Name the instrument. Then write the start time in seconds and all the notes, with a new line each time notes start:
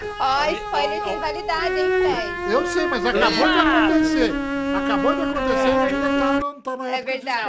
cello
0.00 G#4
1.57 F#4
2.14 F4
3.21 D#4
4.29 C#4
5.36 C4
5.90 C#4